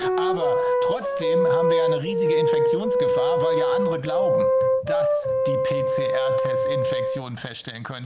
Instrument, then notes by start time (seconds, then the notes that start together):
horn
0.00 F#4
0.38 B4
1.00 C#5
1.21 B4
2.03 A#4
2.81 B4
4.04 C5
4.85 D5
5.23 C5